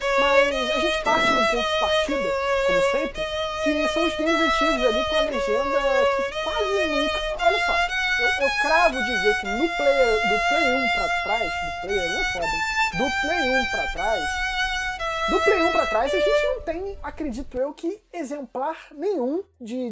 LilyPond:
\new Staff \with { instrumentName = "violin" } { \time 4/4 \tempo 4 = 116 cis''4 dis''4 e''4 dis''4 | cis''2 dis''2~ | dis''16 e''4 dis''4 cis''4.~ cis''16~ | cis''16 dis''2 f''4 fis''8.~ |
fis''16 gis''4 fis''4 f''4.~ f''16~ | f''2. fis''4 | a''4 g''2 fis''4~ | fis''4 e''2 d''4 | }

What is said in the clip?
Mas a gente parte num ponto de partida, como sempre, que são os games antigos ali com a legenda que quase nunca. Olha só, eu, eu cravo dizer que no play, do Play 1 pra trás, do Player 1 é foda, hein? Do Play 1 pra trás, do Play 1 para trás, a gente não tem, acredito eu, que exemplar nenhum de,